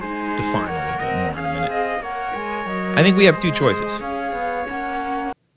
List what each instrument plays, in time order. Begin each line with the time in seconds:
0.00 cello G#3, viola D#4, trumpet C5, flute G#5
0.66 cello A#3, viola A#4, trumpet C#5, flute F#5
0.98 cello C4, trumpet D#5
1.33 cello C#4, viola G#4, flute F5, trumpet F5
1.67 cello C4, trumpet D#5
1.98 cello A#3, viola A#4, trumpet C#5, flute F#5
2.34 cello G#3, flute G#5
2.65 cello F#3, flute D#5
3.32 cello G#3, viola G#4, trumpet C5
3.99 cello C#4, trumpet C#5, flute F5
4.32 cello B3
4.65 cello A#3, viola C#4, flute F#5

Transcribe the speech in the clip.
define a little bit more in a minute. I think we have two choices.